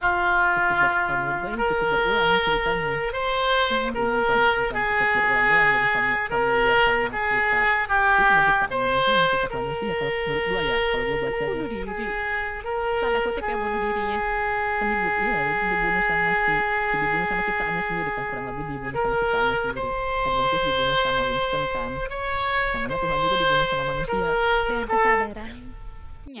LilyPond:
\new Staff \with { instrumentName = "oboe" } { \time 4/4 \tempo 4 = 76 f'2 ais'2 | c''4 ais'4 gis'2 | ais'4 gis'4 g'4 c''4 | ais'2. gis'4 |
ais'4 gis'2.~ | gis'1 | ais'4 c''2. | cis''4 c''4. ais'4 a'8 | }